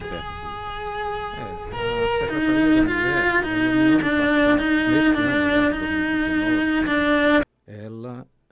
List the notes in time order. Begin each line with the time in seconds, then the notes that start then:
0.00 G#4
1.72 A#4
2.29 D#4
2.86 F4
3.43 D#4
4.02 D4
4.58 D#4
5.14 D4
5.71 D#4
6.85 D4